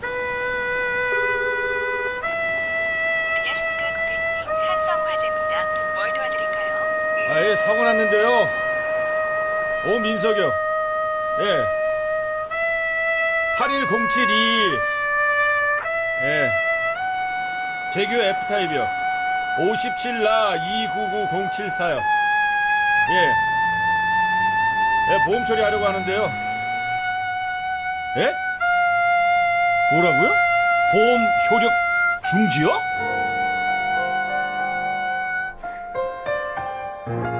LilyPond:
\new Staff \with { instrumentName = "trumpet" } { \time 4/4 \tempo 4 = 54 b'2 e''2 | dis''1~ | dis''2.~ dis''16 e''8.~ | e''16 cis''4 d''4 e''4 fis''8.~ |
fis''2.~ fis''8. gis''16~ | gis''8. a''2 fis''4~ fis''16~ | fis''4.~ fis''16 f''2~ f''16~ | f''4 fis''2. | }